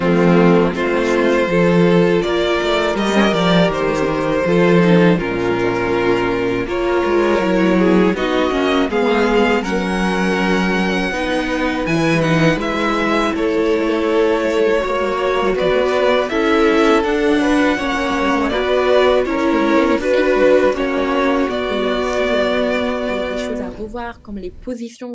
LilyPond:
<<
  \new Staff \with { instrumentName = "violin" } { \time 4/4 \tempo 4 = 81 f'4 c''2 d''4 | dis''8 d''8 c''2 ais'4~ | ais'4 cis''2 dis''4 | f''4 fis''2. |
gis''8 fis''8 e''4 cis''2~ | cis''4 d''4 e''4 fis''4~ | fis''4 d''4 cis''4 b'4 | cis''4 d''2. | }
  \new Staff \with { instrumentName = "violin" } { \time 4/4 c'4 f'4 a'4 ais'4~ | ais'2 a'4 f'4~ | f'4 ais'4. gis'8 fis'4 | gis'4 ais'2 b'4~ |
b'2 a'2 | cis''4 b'4 a'4. b'8 | cis''4 b'4 ais'4 b'4 | fis'1 | }
  \new Staff \with { instrumentName = "viola" } { \time 4/4 a4 c'4 f'2 | g'2 f'8 dis'8 cis'4~ | cis'4 f'4 e'4 dis'8 cis'8 | b4 cis'2 dis'4 |
e'8 dis'8 e'2. | fis'2 e'4 d'4 | cis'4 fis'4 e'4 fis'4 | cis'4 b2. | }
  \new Staff \with { instrumentName = "cello" } { \time 4/4 f4 a4 f4 ais8 a8 | g8 f8 dis4 f4 ais,4~ | ais,4 ais8 gis8 fis4 b8 ais8 | gis4 fis2 b4 |
e4 gis4 a2 | ais4 b4 cis'4 d'4 | ais4 b4 cis'4 d'4 | ais4 b2. | }
>>